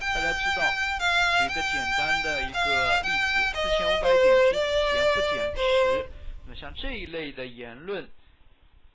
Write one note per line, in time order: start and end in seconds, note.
0.00 0.99 G5
0.99 1.48 F5
1.48 2.49 G5
2.53 3.03 F5
3.03 3.53 G5
3.54 4.02 D#5
4.02 4.53 C5
4.53 5.53 D5
5.56 6.06 C5